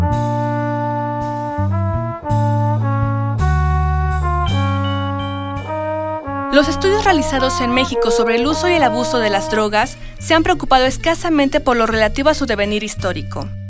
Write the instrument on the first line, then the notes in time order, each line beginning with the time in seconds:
trombone
0.00 D4
1.70 E4
2.23 D4
2.81 C#4
3.39 F#4
4.22 F4
4.51 C#4
5.67 D#4
6.23 C#4
7.06 D#4
7.37 F4
7.91 A#3
8.52 D#4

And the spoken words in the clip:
Los estudios realizados en México sobre el uso y el abuso de las drogas se han preocupado escasamente por lo relativo a su devenir histórico.